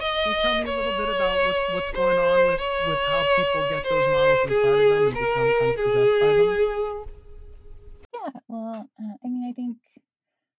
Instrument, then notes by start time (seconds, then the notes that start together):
violin
0.00 D#5
0.65 C#5
1.94 C5
2.58 C#5
3.83 C5
4.48 G#4
5.14 A#4
5.76 G#4